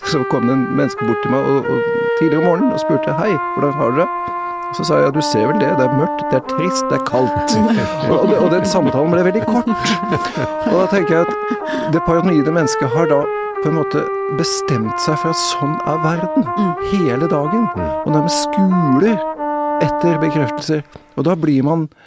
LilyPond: \new Staff \with { instrumentName = "trombone" } { \time 4/4 \tempo 4 = 93 g'4. gis'4 ais'4. | dis'4 f'2. | d'2 c'4 d'4 | dis'2. f'4 |
dis'4 gis'4 dis'8 f'8 g'8 a'8 | ais'8 gis'8 g'2 f'4~ | f'4 dis'8 f'8 g'4 f'8 dis'8 | d'4 f'8 dis'8 d'2 | }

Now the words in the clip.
Så kom det en menneske bort til meg og, og, tidlig om morgenen og spurte 'Hei, hvordan har dere det?' Og så sa jeg ja, du ser vel det, det er mørkt, det er trist, det er kaldt. og, det, og den samtalen ble veldig kort. Og da tenker jeg at det paranoide mennesket har da på en måte bestemt seg for at sånn er verden. Mm. Hele dagen. Mm. Og nærmest skuler etter bekreftelser. Og da blir man